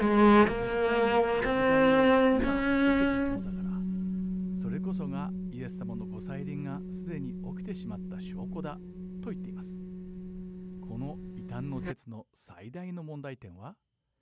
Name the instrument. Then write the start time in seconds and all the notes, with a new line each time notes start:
cello
0.00 G#3
0.47 A#3
1.44 C4
2.43 C#4
3.34 F#3